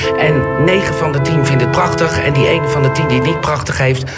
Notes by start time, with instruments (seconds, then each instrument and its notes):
0.00 tuba A3, trombone C4, horn E4, trumpet A4
1.15 tuba E3, trombone E4, horn G#4, trumpet B4
2.30 tuba A3, horn A4, trumpet C5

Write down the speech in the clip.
En 9 van de 10 vinden het prachtig. En die ene van de 10 die het niet prachtig heeft...